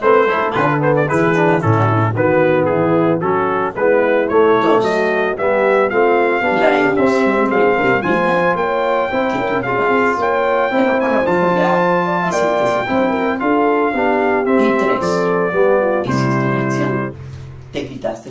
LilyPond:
<<
  \new Staff \with { instrumentName = "trumpet" } { \time 4/4 \tempo 4 = 112 c''4 b'8 c''16 d''16 b'4 a'4 | b'4 gis'4 a'4 b'4 | cis''4 dis''4 e''4 f''4~ | f''4 e''4 f''4 gis''4 |
g''2 f''4 g''4~ | g''8 gis''8 a''2 g''4~ | g''4 f''2 e''4 | d''2 c''2 | }
  \new Staff \with { instrumentName = "horn" } { \time 4/4 b'8 a'4. gis'4 e'4 | fis'4 e'4 fis'4 e'4~ | e'4 fis'4 g'4 f'4 | g'2 gis'8 ais'8 c''4 |
cis''4 c''8 ais'8 gis'4 cis''4 | c''2~ c''8 d''16 e''16 d''4 | c''8 ais'8 a'4 g'2 | a'4 g'8 f'8 e'2 | }
  \new Staff \with { instrumentName = "trombone" } { \time 4/4 c'8 e'8 f'8 b8 e'8 d'8 cis'4 | b2 cis'4 b4 | a2 b4 c'4 | d'4 c'2 f'4~ |
f'4 e'4 f'2 | e'4 f'2. | e'4 f'4 d'4 c'4~ | c'4 b4 g2 | }
  \new Staff \with { instrumentName = "tuba" } { \time 4/4 a4 d4 e4 a,4 | dis4 e4 fis4 gis4 | a4 fis4 g4 a4 | b4 c'4 gis8 g8 f4 |
ais4 c'8 cis'4 c'8 ais4 | c'4 f2 ais4 | c'4 d'4 b4 c'4 | f4 g4 c2 | }
>>